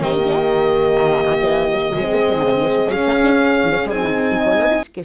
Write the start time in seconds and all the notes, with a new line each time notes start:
0.00 D#3 A#3 G4 D#5
1.95 G#3 C4 G#4
2.91 C#4 F5
3.88 C4 D#4 G#5
4.37 D#5